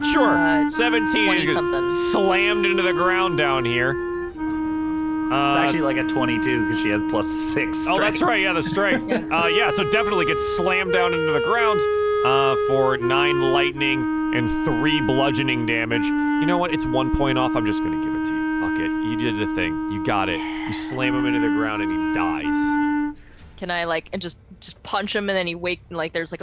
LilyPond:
\new Staff \with { instrumentName = "clarinet" } { \time 4/4 \tempo 4 = 83 d'4 dis'4 f'2~ | f'2 dis'2~ | dis'1~ | dis'4 gis'2 ais'4 |
gis'2 f'4 dis'4~ | dis'2 d'4 dis'4~ | dis'1~ | dis'4 d'4 dis'4 d'4 | }